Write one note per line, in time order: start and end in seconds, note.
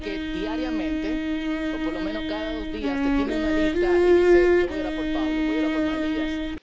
0.00 2.81 D#4
2.81 3.28 C#4
3.29 3.74 D#4
3.74 4.67 F4
4.69 6.57 D#4